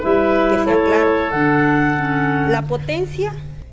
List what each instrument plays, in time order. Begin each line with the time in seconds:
0.00 tuba G3, clarinet E4 E5, oboe B4
0.65 tuba A3, oboe A4, clarinet C#5
1.31 tuba D3, clarinet D4 F#5
1.96 clarinet C#4